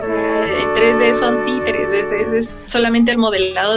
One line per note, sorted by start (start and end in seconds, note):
0.00 0.49 A3
0.00 0.50 E4
0.00 2.44 A4
0.00 0.47 C#5
0.47 2.44 D3
0.47 2.45 F#4
0.47 2.43 D5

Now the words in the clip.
sea, en 3D son títeres, es, solamente el modelado